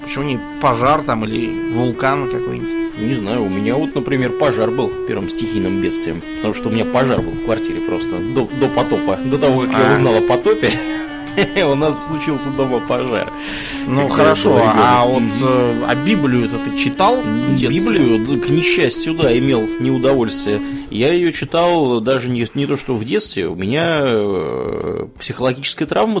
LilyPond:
\new Staff \with { instrumentName = "viola" } { \time 4/4 \tempo 4 = 92 d'2 e'4 fis'4 | e'8 dis'8 cis'4 fis'2 | e'4. dis'8 b4 e'4~ | e'4 d'4 c'4 f'4 |
dis'4 d'2.~ | d'4 cis'4 d'4 cis'4 | d'4 cis'4 d'4 e'4 | f'4 e'2 cis'4 | }